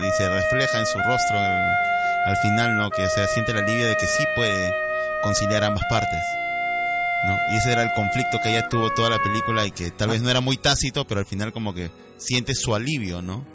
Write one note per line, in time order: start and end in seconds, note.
0.00 0.97 D#5
0.97 2.90 F5
2.90 5.79 D#5
5.79 8.70 F5
8.71 9.68 C#5